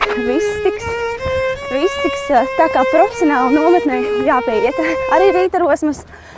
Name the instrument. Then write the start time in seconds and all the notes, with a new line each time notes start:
violin
0.02 G#4
0.78 A#4
1.18 C5
1.55 C#5
2.35 C5
3.10 A#4
3.90 G#4
4.30 A#4
4.69 C5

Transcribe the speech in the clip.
viss tiks, viss tiks tā kā profesionāli nometnē jāpieiet. Arī rīta rosmas,